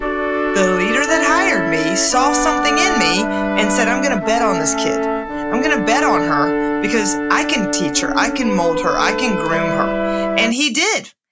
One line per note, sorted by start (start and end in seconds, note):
0.00 1.04 D4
0.00 1.02 F#4
0.00 2.10 A4
0.00 1.05 D5
1.05 2.09 C#4
1.05 2.10 E4
1.05 2.11 E5
2.09 2.61 B3
2.09 4.20 D4
2.09 3.16 D5
2.09 3.16 F#5
2.62 3.14 A3
3.14 4.19 G3
3.14 4.21 B4
3.20 5.25 E5
4.20 5.25 A3
4.20 5.26 C#4
4.20 8.40 A4
5.25 7.38 D3
5.25 9.47 D4
5.25 9.46 F#5
7.40 7.93 D4
7.93 8.41 C#4
8.40 8.94 B3
8.40 10.51 B4
8.96 9.48 A3
9.46 10.52 G3
9.46 10.52 E4
9.46 10.52 E5